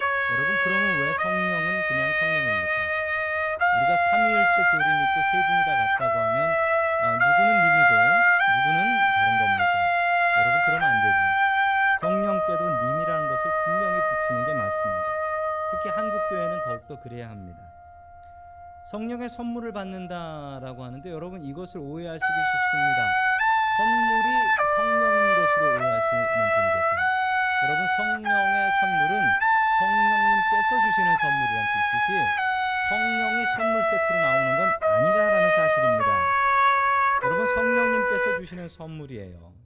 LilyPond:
\new Staff \with { instrumentName = "trumpet" } { \time 4/4 \tempo 4 = 50 cis''4 dis''2 f''4 | g''4 e''4 f''4 g''4 | f''4 g''4 dis''2~ | dis''2 f''2~ |
f''2~ f''8 fis''4 a''8~ | a''8 d''4 e''4 fis''4 g''8~ | g''8 a''4. gis''4 fis''4 | e''4 dis''4 cis''4 b'4 | }